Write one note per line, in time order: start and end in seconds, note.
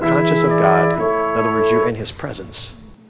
0.00 0.95 E3
0.00 1.91 E4
0.00 0.96 G#4
0.00 0.49 E5
0.49 0.96 D5
0.98 1.93 A3
0.98 1.94 A4
0.98 1.94 C#5